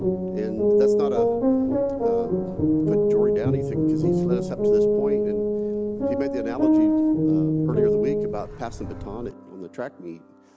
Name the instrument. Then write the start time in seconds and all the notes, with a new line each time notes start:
tuba
0.00 F#3
0.57 G#3
1.14 A#3
1.41 C4
1.71 C#4
1.99 A#3
2.29 F#3
2.58 D#3
2.85 G#3
3.45 C#3
3.72 D#3
4.02 F3
4.29 F#3
4.57 G#3
5.99 C#4
6.59 D#4
7.14 D#3
7.74 G#3